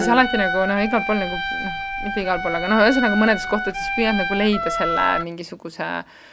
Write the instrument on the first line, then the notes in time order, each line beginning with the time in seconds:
oboe
0.00 F#5
0.75 G5
2.24 F#5
3.73 G5
4.51 E5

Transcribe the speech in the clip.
siis alati nagu noh, igal pool nagu noh, mitte igal pool, aga noh, ühesõnaga mõnedes kohtades siis püüad nagu leida selle mingisuguse